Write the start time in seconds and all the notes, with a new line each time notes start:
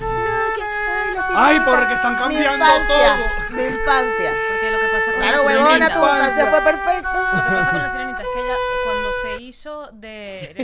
0.00 A4
0.59 G#4
1.16 F#4
2.33 G#4
3.52 A4
5.89 G4
7.02 F#4
8.22 B4